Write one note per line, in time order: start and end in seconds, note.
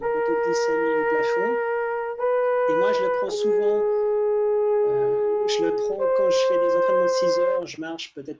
0.01 2.18 A#4
2.18 3.27 B4
3.28 5.98 G#4
5.98 7.61 C5